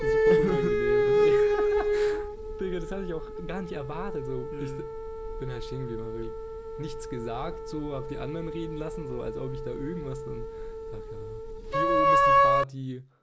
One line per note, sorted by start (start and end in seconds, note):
0.00 0.47 A4
0.47 2.33 G#4
2.33 11.71 A4
11.72 12.63 C#5